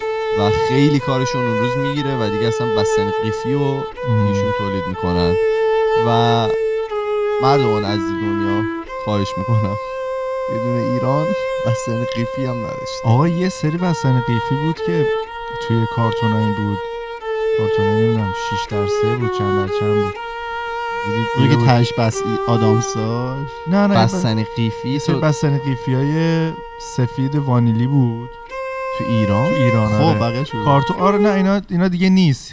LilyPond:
\new Staff \with { instrumentName = "violin" } { \time 4/4 \tempo 4 = 61 a'4 b'4 a'2 | b'4 a'2 gis'4 | e'4 c''2.~ | c''2 ais'4 a'8 ais'8~ |
ais'4. a'4 ais'8 gis'8 fis'8 | gis'8 ais'2 g'4 ais'8~ | ais'1~ | ais'4 c''2 ais'8 gis'8 | }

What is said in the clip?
و خیلی کارشون اون روز می‌گیره و دیگه اصلا بستنی قیفی و ایشون تولید می‌کنن. و مردمان عزیز دنیا خواهش می‌کنم. بدون ایران بستنی قیفی هم نداشتیم. آقا یه سری بستنی قیفی بود که توی کارتون این بود. کارتون نمی‌دونم 6 در 3 بود چند در چند بود. دیدید دیده که بود؟ تهش بس آدامساش؟ نه نه بستنی قیفی تو, بستنی قیفی های سفید وانیلی بود. تو ایران؟ تو ایران خب آره. کارتون آره نه اینا اینا دیگه نیست.